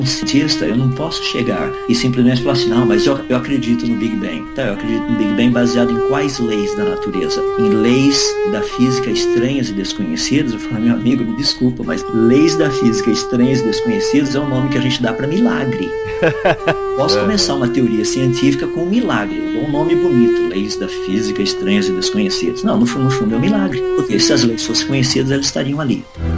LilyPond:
\new Staff \with { instrumentName = "viola" } { \time 4/4 \tempo 4 = 76 dis'4 g'2 f'4 | dis'2 d'4 g'4 | gis'4 g'4 gis'4 g'8 f'8 | dis'2. g'4~ |
g'4 a'4 d'4 a'4~ | a'4 g'4 f'2 | dis'4 f'4 fis'2~ | fis'4 g'8 cis'8 fis'8 e'8 dis'4 | }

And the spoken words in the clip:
um cientista, eu não posso chegar e simplesmente falar assim, não, mas eu, eu acredito no Big Bang. Tá, eu acredito no Big Bang baseado em quais leis da natureza? Em leis da física estranhas e desconhecidas? Eu falo, meu amigo, me desculpa, mas leis da física estranhas e desconhecidas é o nome que a gente dá para milagre. Posso começar uma teoria científica com um milagre. Eu dou um nome bonito, leis da física estranhas e desconhecidas. Não, no, no fundo é um milagre. Porque se as leis fossem conhecidas, elas estariam ali.